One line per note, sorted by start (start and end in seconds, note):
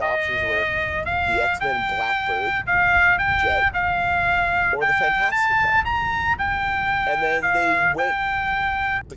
0.00 1.05 D#5
1.05 1.58 F5
1.59 2.65 G5
2.66 3.18 F5
3.18 3.71 G5
3.73 4.79 F5
4.80 5.31 G5
5.31 5.84 A5
5.84 6.37 A#5
6.38 7.41 G5
7.41 7.95 F5
7.97 9.01 G5